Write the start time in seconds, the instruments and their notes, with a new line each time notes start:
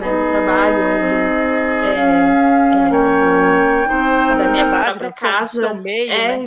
0.00 bassoon B3, clarinet D#4, oboe G#4, flute D#5
0.99 bassoon C4
1.94 clarinet C#4, bassoon C#4, flute F5
2.90 bassoon A#3, oboe C#5, flute G5
3.85 bassoon C4, clarinet D#4, oboe C5
4.36 oboe A#4